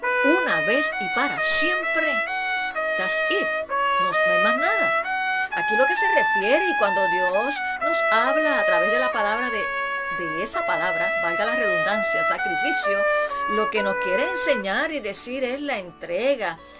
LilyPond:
\new Staff \with { instrumentName = "trumpet" } { \time 4/4 \tempo 4 = 131 b'4 dis''4 fis''4 dis''4 | e''4 fis''4 dis''2 | cis''4 dis''4 e''4 fis''4 | gis''4 a''4 gis''4 a''4 |
gis''8 fis''8 e''4 dis''2 | cis''2. e''4~ | e''4 dis''4 e''4 fis''4 | d''4 cis''4 b'2 | }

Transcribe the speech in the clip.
una vez y para siempre That's it. No, no hay más nada. Aquí lo que se refiere y cuando Dios nos habla a través de la palabra de, de esa palabra, valga la redundancia, sacrificio, lo que nos quiere enseñar y decir es la entrega,